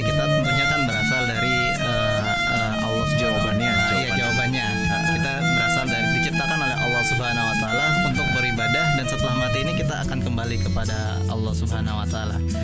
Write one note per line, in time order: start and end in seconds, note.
0.00 0.43 D#5
0.43 0.88 F5
0.88 1.33 F#5
1.34 1.77 F5
1.77 2.22 D#5
2.23 2.68 F5
2.71 3.60 D#5
3.60 4.05 F5
4.06 4.52 G5
4.52 5.40 G#5
5.40 5.85 F5
5.86 6.31 G5
6.33 6.75 G#5
6.75 7.20 G5
7.22 7.67 G#5
7.67 8.12 F5
8.14 8.57 G5
8.57 9.02 F5
9.03 9.93 D#5